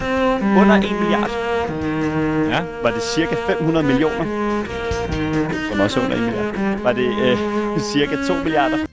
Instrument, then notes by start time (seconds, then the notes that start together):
cello
0.00 C4
0.40 G3
0.85 G#3
1.26 A#3
1.68 D#3
2.54 A#3
3.81 B3
4.01 A#3
4.23 G#3
4.66 A#3
5.08 D#3
5.52 D#4
5.73 D4
5.90 C4
6.12 A#3
6.32 G#3
6.56 G3
6.76 G#3
8.04 C#4
8.47 D#4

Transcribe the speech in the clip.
under 1 milliard? Ja. Var det cirka 500 millioner? Som også er under 1 milliard. Var det øh, cirka 2 milliarder?